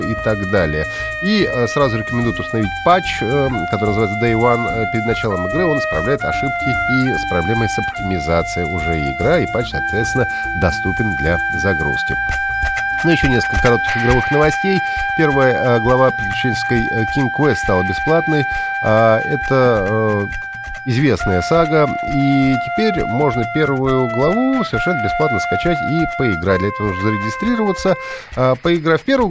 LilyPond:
\new Staff \with { instrumentName = "trumpet" } { \time 4/4 \tempo 4 = 68 dis''2. g''4 | f''2 dis''4 f''4 | g''4 f''2 g''4~ | g''1~ |
g''1~ | g''1 | f''2. e''4 | f''2 c''2 | }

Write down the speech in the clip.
и так далее. И а, сразу рекомендую установить патч, э, который называется Day One. Э, перед началом игры он исправляет ошибки и с проблемой с оптимизацией уже игра, и патч, соответственно, доступен для загрузки. Ну, еще несколько коротких игровых новостей. Первая э, глава приключенческой э, King Quest стала бесплатной. Э, это э, известная сага, и теперь можно первую главу совершенно бесплатно скачать и поиграть. Для этого нужно зарегистрироваться. Э, поиграв первую